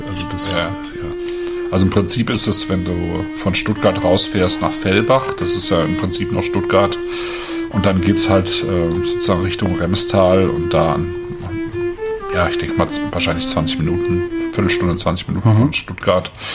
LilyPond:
\new Staff \with { instrumentName = "viola" } { \time 4/4 \tempo 4 = 128 d'2 f'2~ | f'4 dis'2. | d'4 dis'4. f'8 g'8 f'8 | dis'4 f'2. |
e'8 d'8 e'4 f'2~ | f'8 e'8 f'2.~ | f'8 e'8 f'8 a'8 g'8 f'8 e'8 d'8 | c'4. f'4 e'8 f'4 | }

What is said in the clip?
Also das, Ja. ja. Also im Prinzip ist es, wenn du von Stuttgart rausfährst nach Fellbach, das ist ja im Prinzip noch Stuttgart, und dann geht's halt äh, sozusagen Richtung Remstal und da, ja, ich denke mal wahrscheinlich 20 Minuten, Viertelstunde, 20 Minuten von Stuttgart